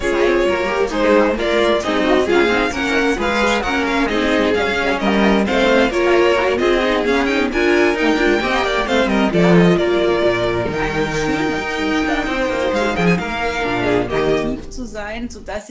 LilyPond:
<<
  \new Staff \with { instrumentName = "violin" } { \time 4/4 \tempo 4 = 132 cis''2 c''4 d''4 | dis''4 f''4 fis''4 f''4 | fis''8 f''8 dis''4 f''4 dis''4 | f''4 cis''4. dis''4 f''8 |
g''8 gis''4 g''2 f''8 | dis''8 d''8 dis''8 d''2 g''8~ | g''1 | f''8 g''16 gis''16 f''2 dis''4 | }
  \new Staff \with { instrumentName = "violin" } { \time 4/4 gis'4 ais'4 dis'4 f'4 | dis'4 gis'4 ais'4 b'4 | ais'4 gis'2 ais'4 | c''4 ais'4. gis'4.~ |
gis'8 ais'2 dis''8 d''8 c''8 | ais'8 a'4 ais'2~ ais'8~ | ais'2. c''4~ | c''8 gis'8 ais'4. gis'8 g'4 | }
  \new Staff \with { instrumentName = "viola" } { \time 4/4 f'4. g'8 gis'4 ais'4 | gis'8 fis'8 f'8 dis'8 cis'4 gis'4 | cis'4 dis'4 cis'2 | c'4 f'4 fis'8 f'8 dis'8 cis'8 |
dis'8 f'4 dis'8 f'8 g'4 c'8~ | c'8 f'2. dis'8~ | dis'1~ | dis'2 d'4 ais4 | }
  \new Staff \with { instrumentName = "cello" } { \time 4/4 cis'8 c'8 ais4 gis4 ais4 | c'4 cis'8 c'8 ais4 gis4 | ais4 c'4 cis'4 g4 | a4 ais4. c'4 cis'8~ |
cis'8 d'4 dis'8 d'8 c'8 ais8 a8 | g8 f4 ais4 ais,4 dis8~ | dis4. dis'4 d'8 c'8 ais8 | gis8 f8 ais4 ais,4 dis4 | }
>>